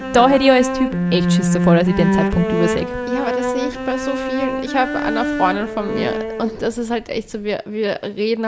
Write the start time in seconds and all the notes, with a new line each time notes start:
0.00 C4
0.91 F3
1.86 G3
2.31 A3
2.79 B3
3.74 C4
4.66 D4
5.60 A3